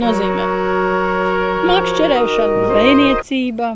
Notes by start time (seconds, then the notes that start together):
0.00 F#3 F#4 A#4 C#5
1.64 F3
2.14 D#3 D#5
2.68 C5